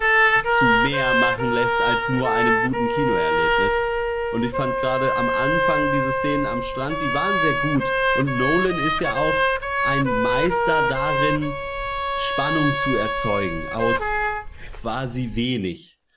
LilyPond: \new Staff \with { instrumentName = "oboe" } { \time 4/4 \tempo 4 = 133 a'4 ais'4 c''4 ais'4~ | ais'4 a'4 ais'2~ | ais'2 c''2~ | c''2.~ c''16 cis''8.~ |
cis''4~ cis''16 c''4 cis''4 dis''8. | cis''16 c''4 cis''4 b'4 ais'8.~ | ais'16 c''4 cis''2~ cis''8.~ | cis''2~ cis''8 c''8 gis'4 | }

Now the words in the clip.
zu mehr machen lässt als nur einem guten Kinoerlebnis. Und ich fand gerade am Anfang diese Szenen am Strand, die waren sehr gut. Und Nolan ist ja auch ein Meister darin, Spannung zu erzeugen aus quasi wenig.